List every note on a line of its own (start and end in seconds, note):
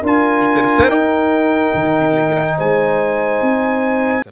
0.00 0.85 D4
0.00 0.87 F4
0.00 2.54 A#4
0.07 0.89 G#5
0.85 1.69 D#4
0.85 4.22 D#4
0.85 2.58 G5
1.74 2.58 D#3
2.56 3.41 G#3
2.56 4.22 C5
2.56 4.22 G#5
3.41 4.22 C4